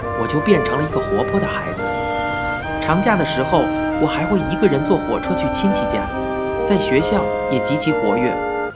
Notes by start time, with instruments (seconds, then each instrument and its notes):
0.00 tuba A#3, trombone F4, horn A#4, trumpet D5
0.46 tuba A3
0.89 tuba G3, trombone G4, trumpet D#5
1.76 tuba A#3, trombone D4, trumpet F5
2.62 tuba D#3, trombone D#4, trumpet G5
3.51 tuba D#4
3.92 trumpet F5
4.38 trumpet G5
4.79 tuba D4
5.22 tuba C4, trombone D4, horn D5
5.66 tuba B3
6.10 tuba C4, trombone D#4, horn G4
6.55 tuba A#3
6.95 tuba G#3, horn C5, trumpet F5
7.84 tuba A#3, trombone D4, horn A#4
8.29 horn G#4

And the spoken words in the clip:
我就变成了一个活泼的孩子。长假的时候，我还会一个人坐火车去亲戚家，在学校也极其活跃。